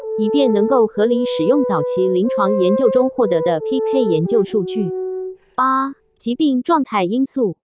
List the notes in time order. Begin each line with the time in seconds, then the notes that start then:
0.00 A4
0.94 B4
2.23 C5
3.16 B4
3.58 A4
4.24 G4
4.48 F#4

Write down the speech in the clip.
以便能够合理使用早期临床研究中获得的 PK 研究数据。八、疾病状态因素。